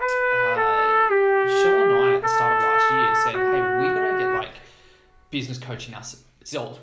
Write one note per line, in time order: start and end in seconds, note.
0.00 0.56 B4
0.56 1.10 A4
1.10 2.21 G4
2.22 3.33 A4
3.33 4.44 F#4